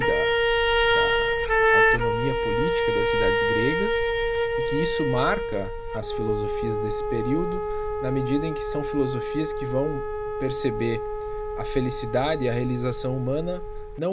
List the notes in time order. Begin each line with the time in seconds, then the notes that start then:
0.00 A#4
1.48 A4
1.99 A#4
6.00 G#4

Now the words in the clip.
da, da autonomia política das cidades gregas, e que isso marca as filosofias desse período, na medida em que são filosofias que vão perceber a felicidade e a realização humana não